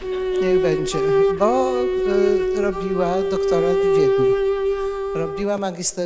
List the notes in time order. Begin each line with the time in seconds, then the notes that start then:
0.01 F#4
0.90 G4
1.38 F#4
2.71 G4